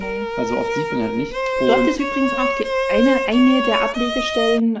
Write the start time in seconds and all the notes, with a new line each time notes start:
0.00 A#4
1.31 C5
1.98 C#5
2.63 C5
3.31 C#5
3.94 D#5